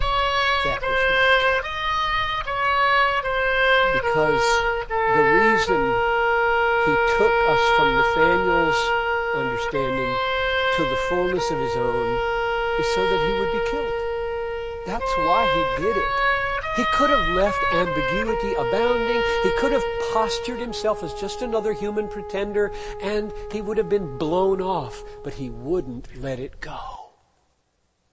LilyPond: \new Staff \with { instrumentName = "oboe" } { \time 4/4 \tempo 4 = 74 cis''4 c''4 dis''4 cis''4 | c''4 ais'4 a'4 ais'4~ | ais'1 | c''2 ais'2~ |
ais'2~ ais'8 c''4 cis''8~ | cis''8 dis''4 cis''8 c''8 ais'4.~ | ais'4. gis'2~ gis'8~ | gis'1 | }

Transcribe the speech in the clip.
That was really good. Because the reason he took us from Nathaniel's understanding to the fullness of his own is so that he would be killed. That's why he did it. He could have left ambiguity abounding. He could have postured himself as just another human pretender and he would have been blown off, but he wouldn't let it go.